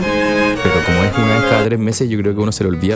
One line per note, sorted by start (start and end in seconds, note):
0.00 0.53 G#3
0.00 0.58 D#4
0.00 0.55 C5
0.00 0.55 G#5
0.53 0.81 A#3
0.53 1.10 A#4
0.53 0.83 C#5
0.53 1.10 F#5
0.83 1.11 C4
0.83 1.10 D#5
1.10 1.65 C#4
1.10 1.65 G#4
1.10 1.41 C#5
1.10 1.65 F5
1.41 1.65 C5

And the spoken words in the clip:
pero como es una vez cada tres meses, yo creo que uno se le olvida